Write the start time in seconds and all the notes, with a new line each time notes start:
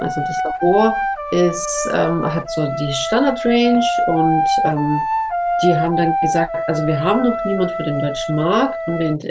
0.00 F#5
0.58 G5
1.16 D5
2.44 E5
3.60 F5
4.15 G5
4.75 A5
5.30 F5
5.90 G5
6.46 E5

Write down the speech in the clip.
Also das Labor ist, ähm, hat so die Standard-Range und ähm, die haben dann gesagt, also wir haben noch niemand für den deutschen Markt und wenn,